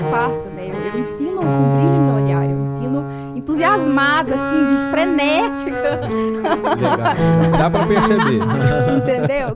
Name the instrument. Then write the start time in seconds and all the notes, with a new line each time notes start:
double bass
0.00 D#3
0.72 G#3
1.42 C#3
3.56 C4
4.29 C#4
5.69 B3
6.08 A3
6.43 G#3
6.79 F#3
7.16 E3
7.84 A3
8.56 B3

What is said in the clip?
faço, né? Eu, eu ensino com brilho no olhar, eu ensino entusiasmada, assim, de frenética, Legal, legal. Dá pra perceber. entendeu?